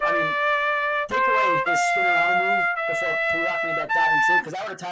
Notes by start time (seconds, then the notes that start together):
0.00 D5
1.10 C5
1.65 F5
2.76 E5
3.88 A5